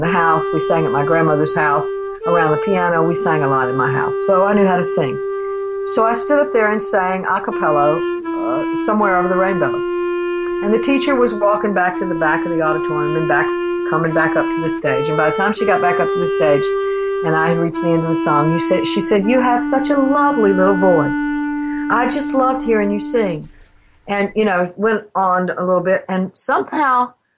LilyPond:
\new Staff \with { instrumentName = "clarinet" } { \time 4/4 \tempo 4 = 82 g'2. a'4 | g'1~ | g'2~ g'16 f'4 e'8.~ | e'16 f'2.~ f'8.~ |
f'16 e'4 f'2 e'8.~ | e'16 a'4 g'2~ g'8.~ | g'16 e'2 d'4.~ d'16~ | d'1 | }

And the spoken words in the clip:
the house, we sang at my grandmother's house around the piano. We sang a lot in my house. So I knew how to sing. So I stood up there and sang a cappella uh, somewhere over the rainbow. And the teacher was walking back to the back of the auditorium and back, coming back up to the stage. And by the time she got back up to the stage and I had reached the end of the song, you said, she said, You have such a lovely little voice. I just loved hearing you sing. And, you know, went on a little bit and somehow